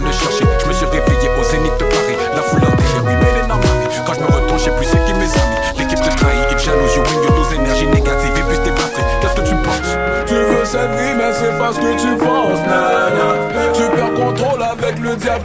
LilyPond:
<<
  \new Staff \with { instrumentName = "trumpet" } { \time 4/4 \tempo 4 = 133 cis''2 dis''2 | e''4 fis''8. dis''8 cis''8 dis''4 b'16~ | b'8. fis''2 gis''4 a''16~ | a''8. gis''8 fis''8 f''4 dis''4 cis''16~ |
cis''8. dis''4 f''4 fis''4 gis''16~ | gis''8. fis''4 f''4 dis''4 f''16~ | f''2 gis''4 g''4~ | g''4 f''4. dis''4. | }
  \new Staff \with { instrumentName = "horn" } { \time 4/4 ais'8 b'8 cis''4. b'4.~ | b'4 cis''8. b'8 ais'8 b'4 fis'16~ | fis'8. b'2. cis''16~ | cis''8. dis''4 cis''4 c''4 ais'16~ |
ais'8. gis'2 ais'4 cis''16~ | cis''4~ cis''16 c''8 cis''4 c''4 cis''16~ | cis''2 ais'2 | c''2 ais'2 | }
  \new Staff \with { instrumentName = "trombone" } { \time 4/4 fis'1 | gis'8. fis'4. e'8 fis'4 dis'16~ | dis'4~ dis'16 e'8 fis'8 dis'8 e'4~ e'16~ | e'8. dis'4 gis'4 f'4~ f'16~ |
f'8. dis'4 cis'2 f'16~ | f'8. fis'4 gis'2~ gis'16~ | gis'2 f'4 dis'4~ | dis'2 d'4 g'4 | }
  \new Staff \with { instrumentName = "tuba" } { \time 4/4 fis8 gis8 ais8 fis8 b4 ais4 | gis8. ais4 b2 b,16~ | b,8. b8 cis'8 dis'8 b8 e'8 dis'8 cis'16~ | cis'8. c'4 cis'4 a4 ais16~ |
ais8. c'4 cis'4 ais4~ ais16~ | ais8. dis4 f8 fis8 gis4 cis'16~ | cis'2 d'4 dis'8 d'8 | c'8 ais8 gis4 ais4 dis4 | }
>>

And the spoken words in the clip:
le chercher. Je me suis réveillé au zénith de Paris. La foule en délire, oui, mais les mamie. Quand je me retourne, je sais plus c'est qui mes amis. L'équipe te trahit, ils jalouse, you win, you lose l'énergie négative et puis tes batteries. Qu'est-ce que tu penses? Tu veux cette vie, mais c'est pas ce que tu penses, nana. Tu perds contrôle avec le diable,